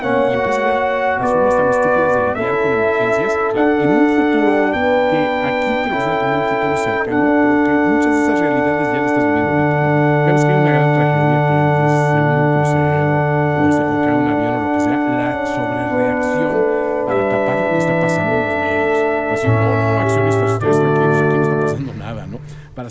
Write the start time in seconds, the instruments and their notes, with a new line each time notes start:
0.00 tuba A#3, trombone C#4, horn C#5, trumpet F#5
0.32 trombone F#4
1.20 tuba B3, horn B4, trumpet D5
2.34 tuba C#4, trombone E4, horn A4, trumpet E5
3.55 trombone D4, tuba D4, trumpet F#5
4.72 tuba B3, horn B4, trumpet G5
5.88 tuba C#4, trombone E4, horn A4
7.06 trombone D4, tuba D4, trumpet F#5
9.42 tuba D3
13.56 tuba D4
15.30 tuba C#4
15.89 tuba B3, horn B4
16.50 tuba A3
17.08 tuba G3, trumpet E5
17.67 tuba E3
18.24 tuba A3, horn A4
19.44 tuba A2, trombone C#4
20.01 horn G4
20.60 tuba D3, trombone A3, horn F#4, trumpet D5